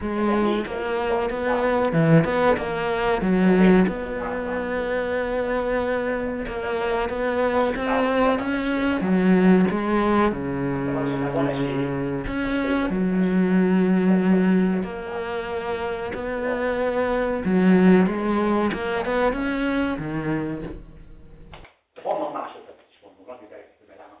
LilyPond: \new Staff \with { instrumentName = "cello" } { \time 4/4 \tempo 4 = 93 gis4 ais4 b4 e8 b8 | ais4 fis4 b2~ | b2 ais4 b4 | c'4 cis'4 fis4 gis4 |
cis2. cis'4 | fis2. ais4~ | ais4 b2 fis4 | gis4 ais8 b8 cis'4 dis4 | }